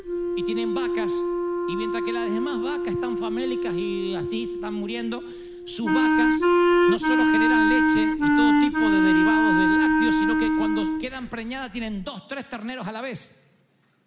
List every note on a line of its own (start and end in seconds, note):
0.00 5.83 F4
5.83 6.38 D#4
6.38 6.97 F4
7.00 8.16 D#4
8.17 8.71 D4
8.71 11.04 D#4